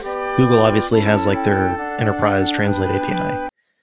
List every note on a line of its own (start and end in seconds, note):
0.00 0.87 B3
0.00 0.43 G4
0.00 0.91 D5
0.00 0.89 G5
0.48 0.91 F4
0.87 1.74 C#4
0.87 1.78 E4
0.87 2.63 A4
0.87 1.34 A5
1.34 1.77 G5
1.76 2.63 D4
1.76 3.49 D4
1.76 2.64 F#5
2.63 3.49 B3
2.63 3.49 B4
2.63 3.49 G5